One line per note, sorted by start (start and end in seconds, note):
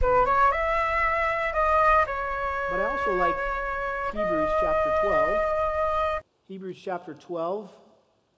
0.01 0.25 B4
0.25 0.51 C#5
0.51 1.53 E5
1.53 2.05 D#5
2.06 4.13 C#5
4.14 6.21 D#5